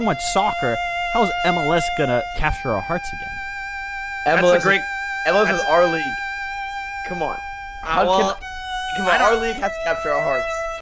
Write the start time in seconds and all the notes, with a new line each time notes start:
0.00 F5
2.42 G5
8.41 F#5
9.61 E5